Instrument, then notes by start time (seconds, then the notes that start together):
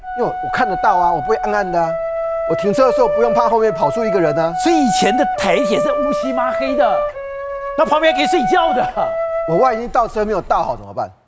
flute
0.00 F#5
1.76 E5
2.63 D5
3.57 E5
4.47 F#5
5.35 D5
6.22 E5
6.66 D5
7.13 C#5
8.02 F#5
8.93 E5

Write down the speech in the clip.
因为我看得到啊，我不会暗暗的啊。我停车的时候不用怕后面跑出一个人啊。所以以前的台铁是乌漆嘛黑的，那旁边可以睡觉的。我万一倒车没有倒好怎么办？